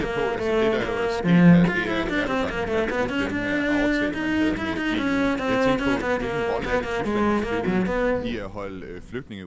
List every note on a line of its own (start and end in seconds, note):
0.00 0.38 A#3
0.38 0.80 A3
0.83 1.23 A#3
1.23 1.64 F3
1.67 1.87 F4
1.87 2.07 E4
2.09 2.27 D4
2.27 2.48 C4
2.49 2.67 A#3
2.67 2.88 A3
2.90 3.09 B3
3.09 3.29 C#4
3.30 4.12 D4
4.13 4.55 D#4
4.57 4.77 E4
4.77 4.97 D#4
4.97 5.38 C#4
5.38 5.79 C4
5.79 6.00 C#4
6.01 6.20 B3
6.20 6.62 A#3
6.65 6.83 B3
6.83 7.04 A#3
7.04 7.42 G#3
7.42 7.63 A#3
7.66 7.86 F#3
7.86 8.27 B3